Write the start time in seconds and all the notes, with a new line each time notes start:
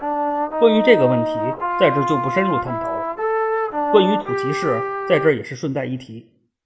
0.00 D4
0.50 D#4
1.60 F4
2.65 E4
3.17 A4
3.71 D4
4.25 G4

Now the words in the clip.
关于这个问题，在这就不深入探讨了。关于土岐氏，在这儿也是顺带一提。